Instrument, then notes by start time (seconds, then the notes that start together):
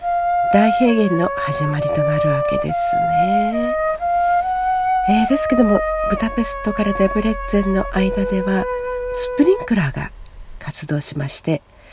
flute
0.00 F5
0.87 C#5
1.77 D5
2.67 F5
3.52 D#5
3.99 F5
4.41 F#5
5.29 D#5
6.16 C#5
7.95 B4